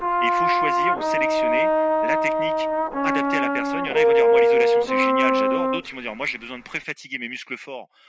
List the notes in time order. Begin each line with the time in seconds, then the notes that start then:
0.00 F4
0.98 D#4
2.92 C#4
3.90 A#3
4.86 C4